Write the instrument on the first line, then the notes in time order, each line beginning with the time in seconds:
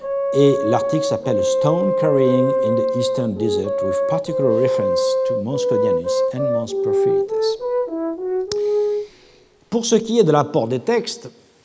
horn
0.00 C#5
1.22 C5
3.36 G#4
3.63 C#5
4.25 C5
5.50 B4
6.03 C5
6.36 D5
6.68 G4
7.28 A4
7.60 B4
7.87 E4
8.17 F#4
8.47 G#4